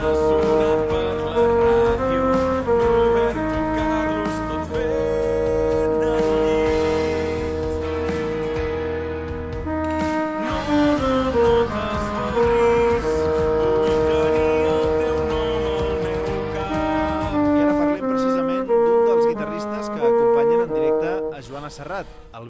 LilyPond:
\new Staff \with { instrumentName = "bassoon" } { \time 4/4 \tempo 4 = 90 dis2 ais4 c'4 | ais4 dis'2 dis4~ | dis1~ | dis2~ dis8 dis'4. |
d'8 c'8 ais8 gis4 ais4 dis8~ | dis1~ | dis4 dis'4 d'4 c'4 | ais4 gis4 ais4 dis4 | }